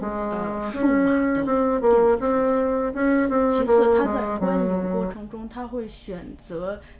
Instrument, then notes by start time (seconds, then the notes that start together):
bassoon
0.00 G#3
0.72 C#4
1.45 C4
1.81 A#3
2.20 C4
2.93 C#4
3.29 C4
3.66 A#3
4.03 G#3
4.39 F#3